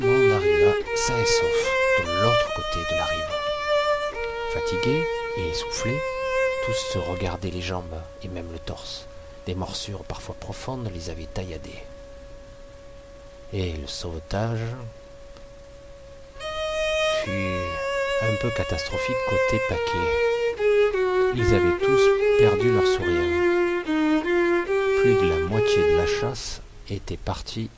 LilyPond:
\new Staff \with { instrumentName = "violin" } { \time 4/4 \tempo 4 = 73 g'8 gis'8 ais'4 c''8 d''8 dis''4 | d''4 ais'2 c''4~ | c''4 cis''2.~ | cis''1~ |
cis''1 | dis''4 cis''2 c''4 | ais'4 gis'8 fis'8 f'8 g'8 gis'8 fis'8 | f'4 dis'8 f'8 g'4 gis'4 | }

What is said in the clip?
monde arriva sain et sauf de l'autre côté de la rive. Fatigués et essoufflés, tous se regardaient les jambes et même le torse. Des morsures parfois profondes les avaient tailladés. Et le sauvetage fut un peu catastrophique côté paquet. Ils avaient tous perdu leur sourire. Plus de la moitié de la chasse était partie